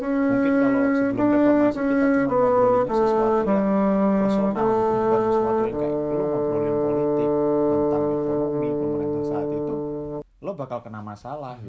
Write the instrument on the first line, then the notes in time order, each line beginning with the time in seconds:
bassoon
0.00 C#4
1.16 D4
1.74 C#4
2.28 B3
2.88 A3
3.45 G3
4.54 A3
5.71 D3